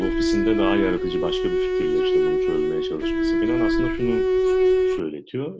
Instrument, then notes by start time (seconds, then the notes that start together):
viola
0.00 E4
0.97 F#4
3.00 E4
3.98 F#4